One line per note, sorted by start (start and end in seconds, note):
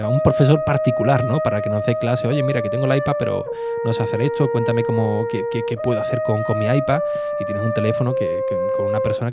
0.00 2.31 D#5
2.31 3.46 D5
3.46 5.76 A#4
5.76 6.90 D#5
6.90 8.06 D5
8.06 9.22 C5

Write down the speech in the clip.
a un profesor particular, ¿no? Para que nos dé clase, oye, mira, que tengo la iPad, pero no sé hacer esto, cuéntame cómo, qué, qué, puedo hacer con, mi iPad. Y tienes un teléfono que, con una persona